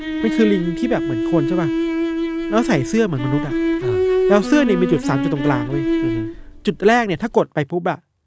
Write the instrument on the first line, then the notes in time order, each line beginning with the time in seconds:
viola
0.00 D#4
0.62 E4
3.17 D4
3.49 E4
3.80 F#4
4.41 B3
5.02 C#4
5.37 D4
5.71 E4